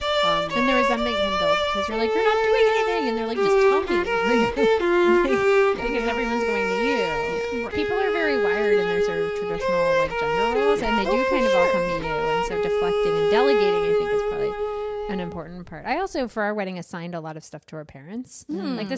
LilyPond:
\new Staff \with { instrumentName = "violin" } { \time 4/4 \tempo 4 = 125 d''4 cis''4 d''2 | a'2. g'4 | f'8 ais'4 a'8 f'4 g'4 | ais'1 |
gis'1 | c''4 ais'4 gis'8 ais'8 c''4~ | c''4 ais'4 gis'2~ | gis'1 | }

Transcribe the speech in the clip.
um, And there was resentment can build because you're like, you're not doing anything, and they're like, just tell me, like, like Yeah. because Yeah. everyone's going to you. Yeah. Right. People are very wired in their sort of traditional like gender roles, Yeah. and they Oh, do for kind of all sure. come to you. And so deflecting and delegating, I think, is probably an important part. I also, for our wedding, assigned a lot of stuff to our parents, like the